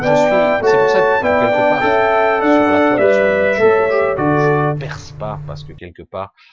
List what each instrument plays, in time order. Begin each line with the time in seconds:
0.00 tuba B3, trombone D4, horn D5, trumpet G5
0.30 trombone E4
0.60 tuba A3, trombone F#4, horn C#5, trumpet A5
1.21 tuba B3, trombone E4, horn D5, trumpet G5
1.53 trombone D4
1.80 tuba C#4, trombone A4, horn E5
2.39 tuba D4, horn D5, trumpet F#5
2.97 tuba G3, trombone B4, trumpet E5
3.57 tuba A3, trombone A4, horn C#5
3.89 trombone G4
4.16 tuba D3, trombone F#4, horn A4, trumpet D5